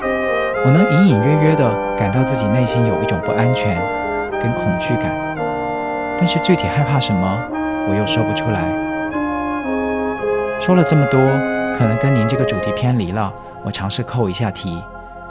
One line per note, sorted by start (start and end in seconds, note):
0.00 0.28 C4
0.00 0.54 G4
0.00 1.07 C5
0.00 0.53 D#5
0.28 0.54 A#3
0.53 1.04 G#3
0.53 1.08 G#4
0.53 1.07 F5
1.04 2.12 G3
1.04 2.15 D4
1.04 2.14 B4
1.04 3.22 G5
2.12 2.66 C4
2.12 3.74 D#4
2.12 2.66 C5
2.66 3.20 A#3
2.66 3.19 G4
3.20 3.74 G#3
3.20 3.76 C5
3.20 4.29 F5
3.74 4.02 A#3
3.74 4.27 D4
3.74 9.65 A#4
4.02 4.28 G#3
4.28 4.51 G3
4.28 5.36 D#4
4.28 5.35 G5
4.51 4.78 F3
4.85 5.36 D#3
5.35 7.47 A#3
5.35 7.51 D4
5.35 7.50 F5
7.47 8.01 D#4
7.47 9.12 D#4
7.47 9.10 G5
8.03 8.57 D#3
8.57 9.10 D#4
9.10 9.62 D4
9.10 9.63 F4
9.10 10.71 G#5
9.62 10.16 C4
9.62 10.17 D#4
9.62 10.18 G#4
10.17 10.69 G#3
10.17 12.85 G#4
10.17 10.72 C5
10.69 11.23 C#4
10.69 11.25 C#5
10.69 11.26 F5
11.25 11.78 C4
11.25 11.79 D#5
11.25 11.79 F#5
11.79 12.31 C#4
11.79 12.58 C#5
11.79 12.32 E5
12.31 12.84 G#3
12.31 12.86 D#5
12.58 12.84 C5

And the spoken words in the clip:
我能隐隐约约地感到自己内心有一种不安全跟恐惧感。但是具体害怕什么，我又说不出来。说了这么多，可能跟您这个主题偏离了。我尝试扣一下题。